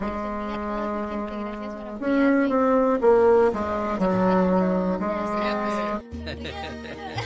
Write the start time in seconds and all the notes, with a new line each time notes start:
0.00 G#3
2.00 C#4
2.49 C4
3.00 A#3
3.53 G#3
3.98 F#3
5.00 G#3